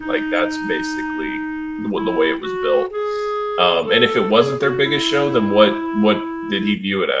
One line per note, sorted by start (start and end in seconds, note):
0.00 1.93 D#4
1.94 2.39 E4
2.39 2.88 F#4
2.90 3.83 G#4
3.83 4.32 A4
4.36 4.60 G#4
4.60 4.82 F#4
4.82 6.75 E4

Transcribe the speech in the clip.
Like that's basically the, the way it was built. Um, and if it wasn't their biggest show, then what what did he view it